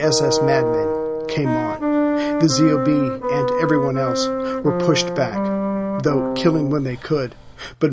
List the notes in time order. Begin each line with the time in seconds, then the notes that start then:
0.00 D#3
1.43 D#4
1.79 D4
2.48 C4
3.21 B3
3.92 C4
4.63 F3
5.32 G3
6.04 C3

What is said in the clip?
SS madmen came on. The ZOB and everyone else were pushed back, though killing when they could, but